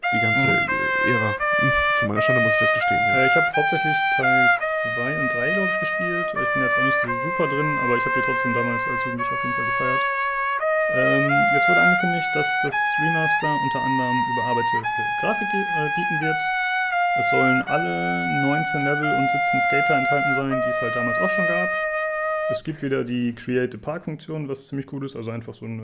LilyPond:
\new Staff \with { instrumentName = "trumpet" } { \time 4/4 \tempo 4 = 85 f''4 c''4 d''4 dis''4 | f''4 g''4 f''8 dis''4.~ | dis''4 d''4 c''2~ | c''4 cis''2 dis''4 |
f''4 fis''4 gis''4 ais''4~ | ais''4 gis''2 fis''4 | f''4 fis''2 f''4~ | f''4 dis''2. | }